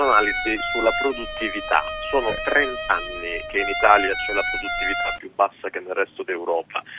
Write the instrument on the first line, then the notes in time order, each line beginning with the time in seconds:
violin
0.00 F#5
0.56 F5
1.10 D#5
3.57 F5
4.10 F#5
4.63 F5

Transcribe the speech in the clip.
un'analisi sulla produttività. Sono 30 anni che in Italia c'è la produttività più bassa che nel resto d'Europa,